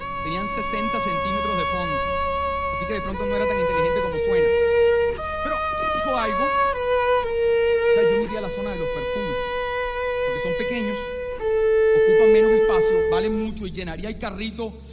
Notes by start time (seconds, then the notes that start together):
0.00 C#5
3.13 B4
4.12 A#4
5.17 D#5
6.21 C#5
6.72 B4
7.23 A#4
8.28 B4
11.39 A4